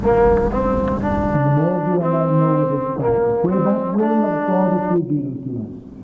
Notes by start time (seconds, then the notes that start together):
0.02 A#3
0.50 C4
1.00 D4
2.00 C4
3.00 A#3
3.48 C4
3.99 D4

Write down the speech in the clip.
And the more you and I know this Bible, where that will of God is revealed to us,